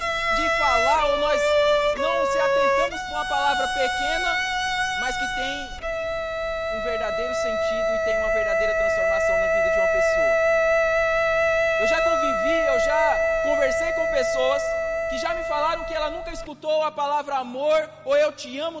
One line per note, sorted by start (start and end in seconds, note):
0.00 0.97 E5
0.98 1.95 D5
1.96 2.90 C#5
2.90 5.81 F#5
5.81 16.46 E5